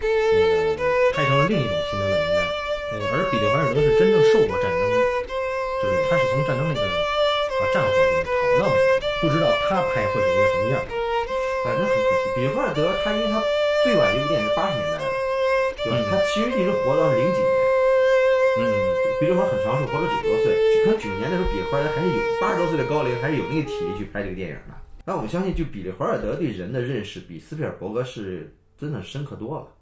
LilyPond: \new Staff \with { instrumentName = "violin" } { \time 4/4 \tempo 4 = 80 a'4 b'8 cis''8 d''2 | cis''4 a'4 b'4 c''4~ | c''4 d''4 c''4 b'8 c''8 | d''4 c''4. ais'8 c''4~ |
c''4 d''2. | c''4 d''4 c''2~ | c''2~ c''8 ais'8 a'4 | ais'2.~ ais'8 gis'8 | }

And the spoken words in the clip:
那个拍成了另一种辛德勒名单。呃，而比利怀尔德是真正受过战争，就是他是从战争那个啊战火里面逃到美国，不知道他拍会是一个什么样啊？哎，那很可惜。比利怀尔德他因为他最晚一部电影是八十年代的，对吧？嗯他其实一直活到是零几年。嗯嗯嗯，比利华很长寿，活到九十多岁。就可能九十年的时候，比利华尔德还是有八十多岁的高龄，还是有那个体力去拍这个电影的。那我相信，就比利华尔德对人的认识比斯皮尔伯格是真的深刻多了。